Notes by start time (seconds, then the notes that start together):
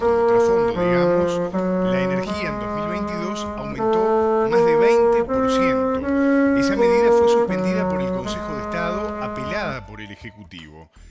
0.00 A#3
0.74 F3
1.52 F#3
2.25 G#3
3.77 A3
4.49 A#3
5.27 C4
6.01 C#4
6.76 A#3
7.47 F#3
8.24 G#3